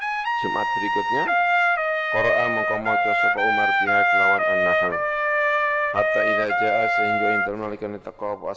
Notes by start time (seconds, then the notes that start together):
0.00 G#5
0.24 A#5
1.27 F5
1.77 D#5
2.84 F5
3.37 G5
3.87 F5
4.38 D#5
4.91 D5
5.94 D#5
6.48 F5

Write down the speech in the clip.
Jumat berikutnya qara'a mongko maca sapa Umar biha kelawan an-Nahl. hatta idza jaa sehingga intal nalikane teka apa